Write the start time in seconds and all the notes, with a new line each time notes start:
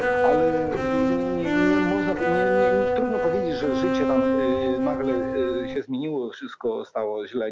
0.00 B3
0.76 C4
1.44 D4
2.17 B3
3.61 C4